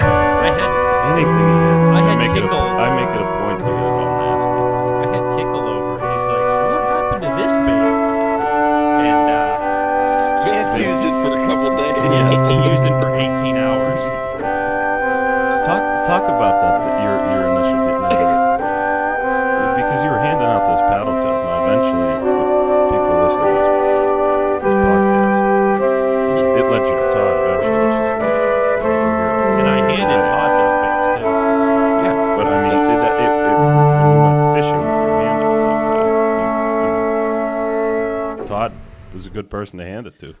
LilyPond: <<
  \new Staff \with { instrumentName = "flute" } { \time 4/4 \tempo 4 = 50 d''4 cis''2 b'4~ | b'4 d''4 e''4 fis''4 | g''4 e''2. | g''4. f''8 e''4 f''8 g''8~ |
g''4 f''8 e''4 d''4.~ | d''8 g''4 e''2~ e''8~ | e''4 g''4 e''4 fis''4~ | fis''4 e''2. | }
  \new Staff \with { instrumentName = "saxophone" } { \time 4/4 cis''8 b'4. ais'4 fis'4~ | fis'4 b'4. a'4. | g'1~ | g'1~ |
g'2~ g'8 fis'4 g'8~ | g'8 b'4 c''2 d''8 | c''4 b'4 a'2~ | a'1 | }
  \new Staff \with { instrumentName = "trombone" } { \time 4/4 d'8 fis'8 g'8 cis'8 fis'8 e'8 d'4~ | d'4 fis'4 e'4 d'4~ | d'4 c'2. | d'8 c'8 d'4. c'4 d'8 |
c'8 d'4 c'4 d'4.~ | d'8 g'2~ g'8 a'8 b'8 | a'4 d'4 e'4 d'4~ | d'2 cis'2 | }
  \new Staff \with { instrumentName = "double bass" } { \time 4/4 b4 e4 fis4 b,4~ | b,4 b4 cis'4 d'4 | b4 c'4 c4 c'4 | b2 c'4. b8~ |
b4. c'2 b8~ | b8 g4 c'4 b8 a8 gis8 | a8 g8 b4 cis'4 d'4 | d4 a2. | }
>>